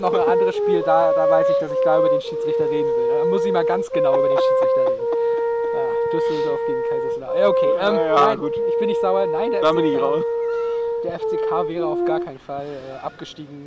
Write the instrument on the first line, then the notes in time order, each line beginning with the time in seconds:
horn
0.00 A#4
0.53 G#4
0.80 C#5
1.66 C5
2.24 A#4
3.90 C5
4.98 A#4
7.26 C5
7.86 A#4
8.08 A4
8.40 A#4
11.18 A4
11.73 F4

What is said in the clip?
noch ein anderes Spiel, da, da weiß ich, dass ich da über den Schiedsrichter reden will. Da muss ich mal ganz genau über den Schiedsrichter reden. Ja, Düsseldorf gegen Kaiserslautern. Ja, okay. Ähm, Ja, ja, nein, gut. Ich bin nicht sauer. Nein, der Da bin ich FCK raus. Der FCK wäre auf gar keinen Fall äh, abgestiegen.